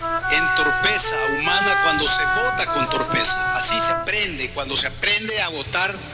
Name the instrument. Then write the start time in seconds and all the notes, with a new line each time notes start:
oboe
0.00 E4
0.21 F#4
1.02 A4
1.43 G4
2.03 F#4
2.66 E4
2.86 D#4
3.06 E4
3.26 F#4
3.67 E4